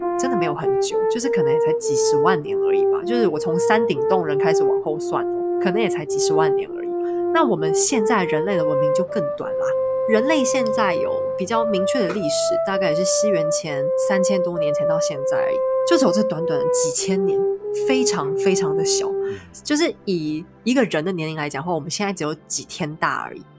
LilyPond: \new Staff \with { instrumentName = "horn" } { \time 4/4 \tempo 4 = 99 f'4 g'8 a'8 ais'4 a'4 | g'4 f'8 ais'4 a'8 g'4 | f'2 g'4 f'4~ | f'8 g'8 a'8 ais'8 c''4 d''8 c''8~ |
c''2. d''4 | e''4 d''4. c''4. | d''4 c''2 b'4 | g'4 gis'4 g'2 | }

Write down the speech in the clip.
真的没有很久，就是可能也才几十万年而已吧。就是我从山顶洞人开始往后算哦，可能也才几十万年而已。那我们现在人类的文明就更短啦。人类现在有比较明确的历史，大概也是西元前三千多年前到现在而已，就只有这短短的几千年。非常非常的小，嗯、就是以一个人的年龄来讲的话，我们现在只有几天大而已。